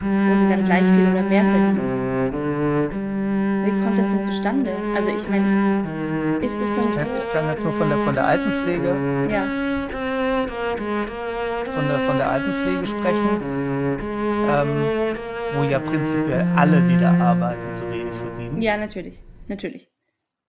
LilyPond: \new Staff \with { instrumentName = "cello" } { \time 4/4 \tempo 4 = 103 g4 fis4 g4 c4 | d4 g2. | gis4 g4 dis4 gis4 | ais4 gis4 cis'4 cis4 |
cis'4 c'4 ais8 gis8 ais4 | c'4 cis'4 gis4 cis4 | gis4 a4 ais4 dis4 | f2 ais,2 | }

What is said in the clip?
wo sie dann gleich viel oder mehr verdienen. Wie kommt das denn zustande? Also ich meine, ist es dann Ich kann, so? ich kann jetzt nur von der, von der Altenpflege, ja, von der, von der Altenpflege sprechen, ähm, wo ja prinzipiell alle, die da arbeiten, zu wenig verdienen. ja, natürlich, natürlich.